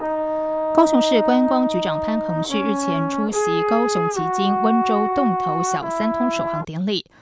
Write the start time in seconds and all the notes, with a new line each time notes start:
0.00 D#4
2.48 C#4
3.32 G#4
4.15 F#4
5.81 E4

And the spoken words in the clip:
高雄市观光局长潘恒旭日前出席高雄旗津温州洞头小三通首航典礼，